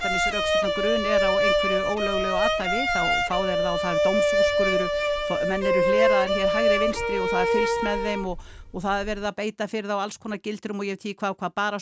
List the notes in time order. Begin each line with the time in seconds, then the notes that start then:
0.00 F5
0.31 D#5
0.64 D5
1.96 D#5
2.63 F5
3.31 D5
5.61 C5
6.26 D5
6.94 A#4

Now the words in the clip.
dæmis raukstutna grun er á einhverju ólöglegu aðdæfi þá fá þeir þá, það eru dómsúskurður menn eru hleraðar hér hægri vinstri og það er fylst með þeim og, og það er verið að beita fyrir þá alls konar gildurum og ég ekki hvað, hvað bara